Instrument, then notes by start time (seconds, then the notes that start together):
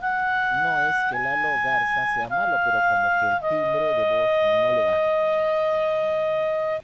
clarinet
0.00 F#5
1.12 G#5
2.30 F5
3.41 D#5